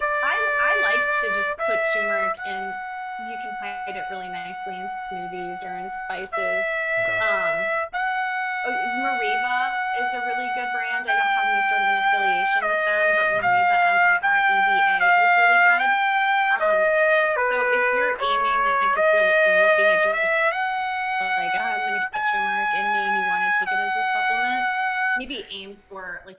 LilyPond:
\new Staff \with { instrumentName = "trumpet" } { \time 4/4 \tempo 4 = 76 d''2 e''4 fis''4~ | fis''1 | e''2 fis''2~ | fis''2 g''2 |
dis''4 f''4 g''4 f''4 | g''4 dis''4 b'4 cis''4 | dis''4. e''8 fis''2 | gis''2 fis''2 | }